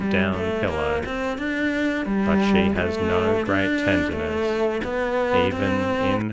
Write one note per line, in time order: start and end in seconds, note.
0.00 0.33 G3
0.34 0.68 A3
0.68 1.03 A#3
1.05 1.38 C4
1.38 2.05 D4
2.05 2.74 G3
2.78 3.46 A3
3.46 4.12 D4
4.12 4.81 A3
4.84 5.51 B3
5.51 6.20 C4